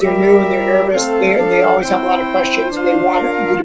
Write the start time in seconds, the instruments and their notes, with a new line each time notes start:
0.00 bassoon G3, saxophone G4, viola A#4, trumpet E5
0.91 bassoon A3, saxophone C4, viola A4, trumpet F5
1.35 bassoon F3, saxophone D4
1.80 bassoon C4, saxophone E4, viola C5, trumpet G5
2.68 bassoon D4
2.74 saxophone F4, trumpet F5
3.15 viola A#4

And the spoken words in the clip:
they're new and they're nervous they they always have a lot of questions and they want you to